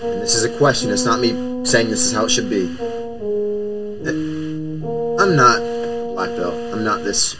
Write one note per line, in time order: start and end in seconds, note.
0.00 0.80 A#3
0.80 2.78 B3
2.78 3.18 A#3
3.19 3.99 G#3
4.01 4.81 D#3
4.83 7.19 A#3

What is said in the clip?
and this is a question, it's not me saying this is how it should be. Uh, I'm not a black belt. I'm not this